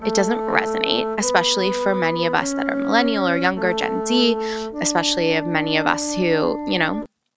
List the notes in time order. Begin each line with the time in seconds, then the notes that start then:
0.00 A3
1.20 B3
2.35 C#4
3.55 A3
4.72 D4